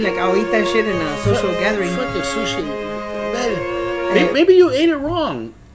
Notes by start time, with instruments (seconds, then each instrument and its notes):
0.00 cello A#3, viola F4, violin A#4 C#5
0.43 violin C#5
0.85 cello G#3, viola G#4, violin D#5
1.33 violin C5
1.75 cello C#4, violin C#5 F5
2.61 cello G#3, violin C5 D#5
3.48 cello A#3, viola F4, violin C#5
3.94 violin A#4
4.16 violin G#4